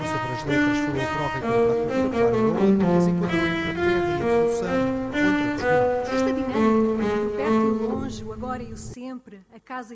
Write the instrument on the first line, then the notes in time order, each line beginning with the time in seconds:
double bass
0.00 D#4
0.48 D4
0.96 D#4
1.42 A#3
1.88 C4
2.12 A#3
2.32 A3
2.58 G3
2.81 F3
3.29 E4
3.75 F4
4.20 A#3
4.66 C4
5.12 D4
5.60 B3
6.06 C4
6.53 A3
7.01 G#3
7.44 A3